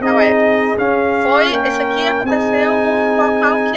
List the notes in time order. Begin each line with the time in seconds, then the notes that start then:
0.00 C4 D#4 G#4 D#5
0.77 C#4 F5
1.49 A#3 A#4 G5
2.23 C4 D#4 G#4 G#5